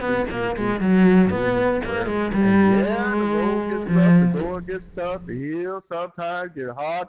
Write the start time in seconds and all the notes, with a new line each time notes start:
0.00 B3
0.30 A#3
0.56 G#3
0.80 F#3
1.29 B3
1.84 A#3
2.06 G#3
2.33 G3
2.83 G#3
3.88 F3